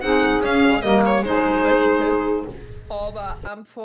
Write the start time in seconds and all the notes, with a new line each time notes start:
0.00 C4 D#4 G#4 F#5
0.41 C#4 F5
0.81 G3 A#3 A#4 D#5
1.05 C#5
1.22 G#3 D#4 G#4 C5